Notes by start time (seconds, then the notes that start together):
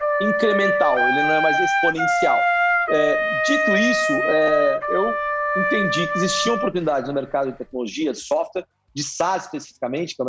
0.00 D5
0.96 G5
1.97 F5
2.87 D#5
4.81 D5